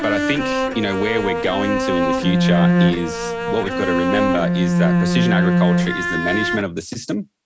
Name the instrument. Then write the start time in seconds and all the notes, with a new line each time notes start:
cello
0.00 D4
0.37 C4
0.72 A#3
1.49 C4
2.22 F3
2.93 A#3
3.68 C4
4.39 F3
5.86 F4